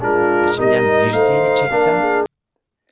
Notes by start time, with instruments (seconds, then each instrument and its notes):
0.00 tuba G#3, trombone D4, horn F4, trumpet A#4
0.55 tuba G3, trombone D#4, horn A#4, trumpet D#5
1.12 tuba A3, horn C5, trumpet F5
1.69 tuba A#3, trombone D4, horn A#4
2.00 horn G#4